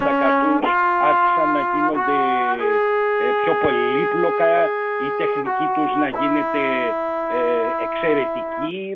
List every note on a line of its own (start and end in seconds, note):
0.00 0.63 C#4
0.64 1.93 F4
1.94 2.58 F#4
2.59 5.45 G#4
5.45 6.10 F#4
6.14 8.71 E4